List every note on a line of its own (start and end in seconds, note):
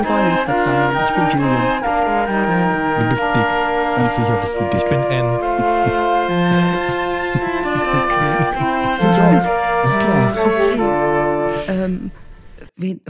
0.00 0.46 C4
0.00 0.45 D#4
0.00 0.47 C5
0.00 0.46 G#5
0.46 0.91 D4
0.46 0.91 F4
0.46 1.37 A#4
0.46 0.91 F5
0.91 1.12 D#4
0.91 1.38 D#4
0.91 1.38 G5
1.12 1.34 D4
1.37 1.83 C4
1.37 1.81 D#4
1.37 1.81 C5
1.37 1.82 G#5
1.81 2.06 A#3
1.81 2.26 D4
1.81 5.39 A#4
1.81 2.25 F5
2.06 2.28 G#3
2.25 2.47 G3
2.25 3.16 D#4
2.25 3.15 G5
2.47 2.70 F3
2.72 3.16 D#3
3.16 5.39 A#3
3.16 4.50 D4
3.16 4.50 F5
4.50 8.53 F4
4.50 5.41 D5
5.39 6.28 A3
5.39 7.64 C5
5.39 6.29 F5
6.28 6.72 F3
6.28 8.08 A5
6.74 7.41 F4
7.41 7.63 E4
7.63 7.85 D4
7.63 8.54 D5
7.85 8.07 C4
8.07 8.51 A#3
8.07 8.97 G5
8.54 8.99 C4
8.54 8.97 E4
8.54 9.43 C5
8.97 9.44 F3
8.97 9.42 A4
8.97 9.87 F5
9.43 9.89 A#3
9.43 10.32 A#4
9.43 10.33 D5
9.90 10.33 G3
9.90 10.79 E5
10.33 10.78 A3
10.33 10.54 A4
10.33 10.76 C#5
10.54 10.74 G4
10.74 11.68 D3
10.74 11.64 F4
10.74 11.66 A4
10.74 11.69 D5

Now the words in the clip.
Rollen verteilen. Ich bin Julian. Du bist dick. Ganz sicher bist du Ich dick. bin N. Okay. Ich bin George. Das ist klar. Okay. Ähm, wen,